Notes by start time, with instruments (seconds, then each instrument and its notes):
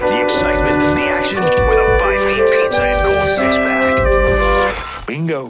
0.00 tuba B3, trombone D4, horn F#4, trumpet B4
0.33 tuba C#4
0.69 tuba D4
1.00 tuba C#4
1.34 tuba B3, trombone F#4, horn B4, trumpet D5
1.66 tuba A3
2.01 tuba G3, trombone G4
2.35 tuba A3, horn C5
2.69 tuba B3, horn D5, trumpet G5
3.02 tuba G3
3.36 tuba C4, trumpet E5
3.72 horn C5
4.04 tuba G3, trumpet D5
4.38 trombone F4, horn B4